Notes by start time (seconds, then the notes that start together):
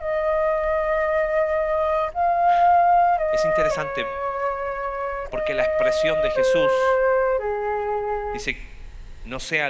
0.00 D#5
2.13 F5
3.18 D#5
3.70 C#5
5.31 D#5
6.34 C5
7.39 G#4